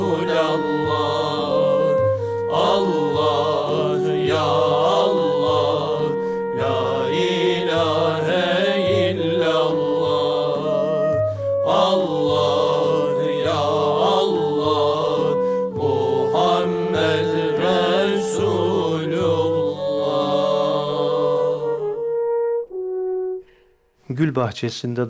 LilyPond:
\new Staff \with { instrumentName = "horn" } { \time 4/4 \tempo 4 = 82 ais'2 c''4 ais'4~ | ais'4 fis'4 b'2 | ais'2.~ ais'8 cis''8~ | cis''8 b'2 dis''4 cis''8~ |
cis''8 b'2 a'4.~ | a'8 b'4 a'2~ a'8~ | a'2 b'4 cis''4~ | cis''8 b'4 ais'16 gis'16 ais'4 fis'4 | }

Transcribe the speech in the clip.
Allah ya Allah. La ilahe illallah. Allah ya Allah. Muhammed Resulullah. Gül bahçesinde